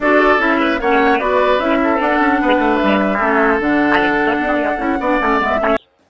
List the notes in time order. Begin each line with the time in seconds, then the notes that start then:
0.00 D4 F#4 A4 D5
0.38 C#4 E4 E5
0.60 B4
0.80 A#3 C#4 C#5 F#5
1.19 B3 F#4 B4 D5
1.58 C#4 E4 E5
1.83 A4
1.99 D4 F#5
2.19 C#4
2.41 B3 B4
2.58 A3
2.76 E5
2.83 G3
3.18 A3 C#4 A4
3.59 D3 D4 F#5
4.41 D4
4.77 C#4 E4
5.00 B3 D4 D5
5.20 A3 C#4
5.39 G#3 B3 E5
5.59 A3 C#4 C#5